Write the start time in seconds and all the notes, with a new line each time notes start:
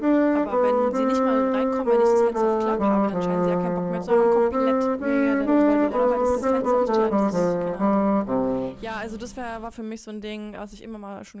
0.00 D4
0.49 B3
0.91 C4
1.84 A#3
2.33 A3
2.78 G3
3.11 F3
4.07 A#3
4.51 C4
4.99 C#4
5.45 D4
5.91 B3
6.41 C4
6.63 B3
6.86 A3
7.09 G3
7.31 F3
7.78 G3
8.25 C3